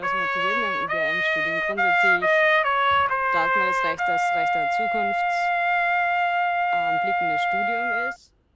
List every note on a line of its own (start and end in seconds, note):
0.02 0.87 C#5
0.87 1.76 D#5
1.76 2.20 F5
2.21 2.64 D#5
2.64 3.08 C#5
3.09 3.97 C5
3.97 8.16 F5